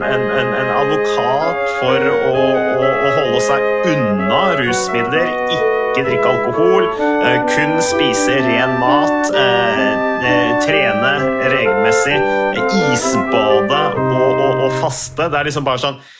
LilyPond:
<<
  \new Staff \with { instrumentName = "trumpet" } { \time 4/4 \tempo 4 = 129 dis''2. f''4 | fis''4 gis''8 fis''8 e''4 dis''4~ | dis''4 e''4 fis''8 e''8 dis''4~ | dis''4 e''4 cis''4 fis''4 |
g''2 a''2 | ais''4 a''2 g''4 | e''4 f''4 g''4 f''4 | e''4 d''4 c''2 | }
  \new Staff \with { instrumentName = "horn" } { \time 4/4 c''2. cis''4~ | cis''4 dis''4 cis''4 c''4~ | c''4 cis''4 b'8 ais'8 b'4~ | b'2 a'2 |
b'2 e''4 d''4~ | d''4 dis''4 d''2 | c''2 b'4 a'4 | g'8 c''4 b'8 g'2 | }
  \new Staff \with { instrumentName = "trombone" } { \time 4/4 gis'1 | ais'4 gis'2.~ | gis'2 fis'2~ | fis'4 e'2 d'4~ |
d'4 g'2 fis'4 | g'2 fis'4 g'4~ | g'4 a'4 d'4 c'8 d'8 | e'16 f'16 g'4 f'8 dis'2 | }
  \new Staff \with { instrumentName = "tuba" } { \time 4/4 gis2. cis'4 | c'8 ais8 c'4 cis'4 gis4~ | gis4 cis'4 fis4 b4 | a4 gis4 a4 d'4 |
b4 e'8 d'8 c'4 d'4 | g4 c'4 d'4 g4 | c'8 b8 a4 g4 a8 b8 | c'4 g4 c2 | }
>>